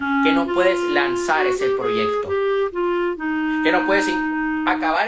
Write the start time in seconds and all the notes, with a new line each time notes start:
0.00 C#4
0.45 F4
1.34 F#4
1.58 G4
1.79 G#4
2.26 G4
2.71 F4
3.16 D#4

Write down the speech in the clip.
que no puedes lanzar ese proyecto, que no puedes acabar